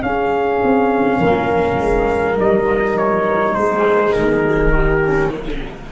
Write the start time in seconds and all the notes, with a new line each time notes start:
0.00 C#4 G#4 F5
0.63 C4
1.18 A#3 A#4
1.78 G#3
2.35 G3 D#4 D#5
2.98 C#5
3.54 G#3 G#4 C5
4.12 D#3 A#4
4.74 G4
5.06 C#4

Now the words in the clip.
Gut, jetzt wollte ich nicht wissen, was die anderen falsch machen, die wollen wissen, was der Schuh gut macht. Okay.